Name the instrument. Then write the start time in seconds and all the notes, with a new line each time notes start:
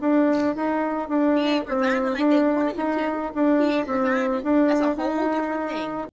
bassoon
0.00 D4
0.55 D#4
1.08 D4
1.68 C4
2.17 D4
2.77 D#4
3.34 D4
3.86 C4
4.43 D4
4.96 D#4